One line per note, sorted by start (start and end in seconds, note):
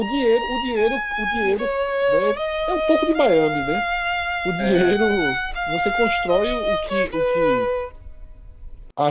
0.00 0.75 A#5
0.75 1.54 G#5
1.58 2.36 C#5
2.36 3.14 D#5
3.14 4.72 F5
4.74 5.53 F#5
5.54 6.28 F5
6.28 6.88 D#5
6.88 7.08 C#5
7.12 7.91 B4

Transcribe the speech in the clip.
o dinheiro, o dinheiro, o dinheiro né, é um pouco de Miami, né? O dinheiro, é. você constrói o que, o que a